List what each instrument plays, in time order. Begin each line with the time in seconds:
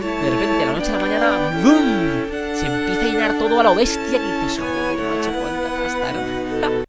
0.00 cello A3, viola E4, violin C#5 A5
0.76 cello B3, viola D4, violin D5 G5
1.52 cello C#4, viola E4, violin A4
2.28 cello D4, viola D4, violin F#5
3.44 violin G5
3.81 cello C#4, viola E4, violin A5
4.56 cello B3, violin C#5 G#5
4.96 cello A3, violin F#5
5.32 cello B3, violin B4
6.06 cello B2, viola D#4
6.49 violin A4